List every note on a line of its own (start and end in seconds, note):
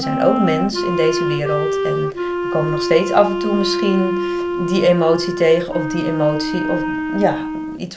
0.00 0.71 C4
0.72 1.42 F4
1.42 2.12 G4
2.14 5.67 F4
5.68 7.78 D#4